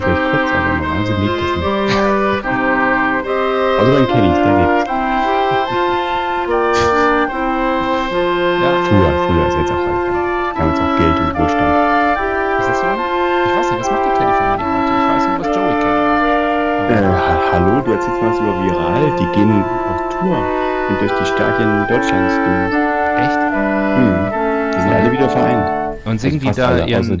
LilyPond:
<<
  \new Staff \with { instrumentName = "flute" } { \time 4/4 \tempo 4 = 74 c''2 d''4 c''4 | dis''4 f''4 g''4 a''4 | g''2 a''2~ | a''2 f''4 g''4 |
a''4 g''4 a''4 f''4~ | f''4 g''4 a''2~ | a''2 g''2 | fis''4 e''2 fis''4 | }
  \new Staff \with { instrumentName = "oboe" } { \time 4/4 g'4 c''4. b'8 g'4 | c''4. ais'8 c''2 | d''4 c''2.~ | c''8 d''8 e''4 d''4. c''8~ |
c''4. d''8 e''4 d''4~ | d''4 c''2.~ | c''4 b'2 a'4~ | a'4 b'4 a'2 | }
  \new Staff \with { instrumentName = "clarinet" } { \time 4/4 dis'4. f'8 g'4 dis'4 | g'4 f'4 c'8 g'8 f'4~ | f'8 d'8 e'4 f'2~ | f'4 e'4 a'4 g'4 |
f'4 g'4 e'4 a'4 | ais'4 g'4 f'2~ | f'4 fis'4 g'4 e'4 | d'2 cis'4 a4 | }
  \new Staff \with { instrumentName = "bassoon" } { \time 4/4 c'4 gis4 g4 c4 | c'4 d'4 e'4 f'4 | ais4 c'4 f2 | f'4 cis'4 d'4 e'4 |
f'4 e'4 cis'4 d'4~ | d'4 e'4 f'4 f4 | e'4 dis'4 e'4 cis'4 | d'4 g4 a4 d4 | }
>>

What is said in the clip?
vielleicht kurz, aber normalerweise lebt das nicht. Außer bei den Kellys, da lebt's. ja. Früher, früher ist jetzt auch alles anders. Die haben jetzt auch Geld und Wohlstand. Ist das so? Ich weiß nicht, was macht die Kelly Family heute? Ich weiß nur, was Joey Kelly macht. Äh, ha hallo, du erzählst mal was über Viral. Die gehen auf Tour durch die Stadien Deutschlands demnächst. Echt? Hm. Die sind und, alle wieder vereint. Und singen also die da alle, ihren,